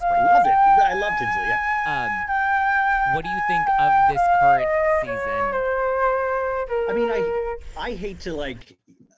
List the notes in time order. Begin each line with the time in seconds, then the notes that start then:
0.00 F5
0.43 G5
0.89 G#5
2.27 G5
3.23 G#5
3.66 G5
4.14 F5
4.58 D#5
5.06 C#5
5.52 C5
6.68 A#4